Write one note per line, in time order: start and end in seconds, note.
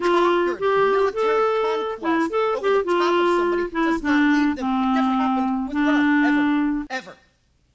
0.00 0.56 F4
0.58 1.12 G4
1.12 1.98 A4
2.01 2.30 E4
2.30 2.58 A4
2.61 2.84 G4
2.84 3.70 F4
3.71 4.00 E4
4.00 4.57 D4
4.58 5.71 C4
5.71 6.85 D4